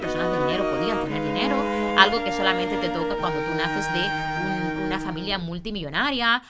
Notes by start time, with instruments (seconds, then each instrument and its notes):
0.00 cello B3, viola D#4, violin F#4 D#5
0.54 cello A#3
1.07 cello G#3, violin B4 F5
2.12 cello A#3, viola D4, violin A#4
3.16 cello D#3, viola D#4, violin G5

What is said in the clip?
personas de dinero podían tener dinero, algo que solamente te toca cuando tú naces de una familia multimillonaria,